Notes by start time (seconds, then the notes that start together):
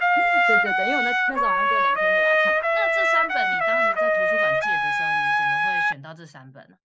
0.00 F5
0.65 F#5
1.34 C#5
1.95 D#5
2.62 E5
3.29 F#5
3.60 E5
3.95 D#5
4.61 G#5